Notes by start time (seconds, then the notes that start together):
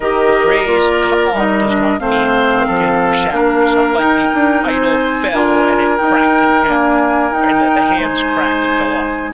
0.00 D#3 G4 A#4 D#5
0.65 A#3 F4 D5
1.32 G3 D#4 D#5
1.67 D4
1.99 A3 C4 C5 F5
2.66 F3 A4
3.31 A#3 D4 A#4
3.97 D#4 G5
4.34 D4
4.63 C4 C5 G#5
5.32 D4 F4 A#4
5.97 D#4 G5
6.66 A#3 D4 G#5
7.31 D#4 G5
7.97 G#3 C5 G#5